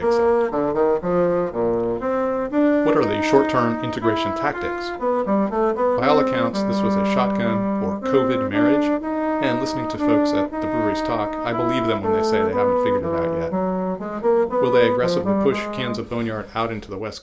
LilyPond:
\new Staff \with { instrumentName = "bassoon" } { \time 4/4 \tempo 4 = 120 ais4 d8 dis8 f4 ais,4 | c'4 d'4 dis'2 | e'4 f'4 b8 g8 a8 b8 | c'4 g2. |
c'4 d'4 dis'2 | d'4 dis'2 e'4 | a4 b4 e4 fis4 | gis8 ais8 b4 f8 g8 gis4 | }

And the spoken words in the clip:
accept? What are the short term integration tactics? By all accounts, this was a shotgun or COVID marriage, and listening to folks at the breweries talk, I believe them when they say they haven't figured it out yet. Will they aggressively push cans of Boneyard out into the West